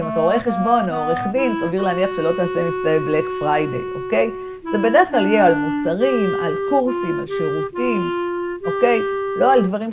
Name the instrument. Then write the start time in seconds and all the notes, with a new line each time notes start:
clarinet
0.00 A3
0.45 A#3
0.88 B3
1.34 E4
1.74 F#4
4.61 E4
5.09 D4
5.96 G4
6.84 F4
7.26 G4
7.72 F4
8.60 G4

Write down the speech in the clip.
אם אתה רואה חשבון או עורך דין, סביר להניח שלא תעשה מבצעי בלק פריידיי, אוקיי? זה בדרך כלל יהיה על מוצרים, על קורסים, על שירותים, אוקיי? לא על דברים